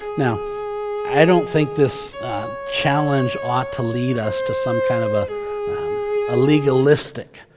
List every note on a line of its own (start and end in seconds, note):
0.00 2.08 G#4
2.12 4.22 C#5
4.22 5.27 C5
5.28 6.84 G#4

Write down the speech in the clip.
Now, I don't think this uh, challenge ought to lead us to some kind of a, um, a legalistic